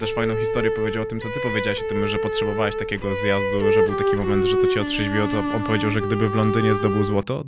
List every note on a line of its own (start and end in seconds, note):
0.01 1.21 A4
1.21 1.77 B4
1.77 2.97 A4
3.01 3.60 B4
3.60 3.88 A4
3.88 4.18 G4
4.22 4.78 F#4
4.78 5.98 D4
5.98 7.18 G4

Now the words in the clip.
też fajną historię powiedział o tym, co ty powiedziałeś o tym, że potrzebowałeś takiego zjazdu, że był taki moment, że to cię otrzeźwiło, to on powiedział, że gdyby w Londynie zdobył złoto,